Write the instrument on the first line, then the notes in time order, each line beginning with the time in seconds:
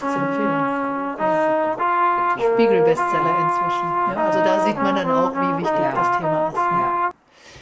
trombone
0.01 C#4
1.18 D#4
1.78 F4
2.38 A#3
2.96 F4
4.16 D#4
4.75 C#4
5.03 C4
5.32 C#4
5.64 D#4
5.95 F4
6.22 D#4
6.56 F4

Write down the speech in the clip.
Ach, zu empfehlen. On Fire, ja. super. Spiegel-Bestseller ja. inzwischen. Ja, ah, also da okay. sieht man dann auch, wie wichtig ja. das Thema ist. Ne? Ja.